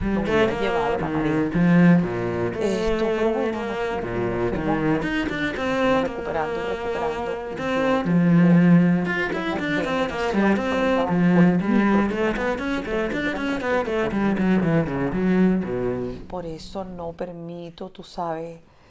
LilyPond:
\new Staff \with { instrumentName = "cello" } { \time 4/4 \tempo 4 = 119 g8 a8 ais4 dis4 f4 | ais,4 a2 ais4 | ais,4 dis4 dis'8 d'8 c'4 | ais2. c'4 |
f2 f'8 e'8 d'8 c'8 | ais8 g8 c'4 f4 g4 | a8 b8 cis'8 a8 d'8 cis'8 b8 a8 | g8 fis8 e8 cis8 fis4 b,4 | }